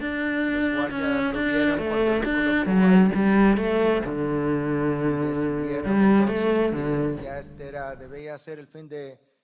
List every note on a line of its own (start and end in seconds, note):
0.00 0.90 D4
0.90 1.34 C#4
1.34 1.77 D4
1.77 2.22 A3
2.24 2.66 D4
2.66 3.10 F#3
3.14 3.57 G3
3.57 4.02 A3
4.05 5.84 D3
5.85 6.27 G3
6.27 6.72 A3
6.72 7.17 D3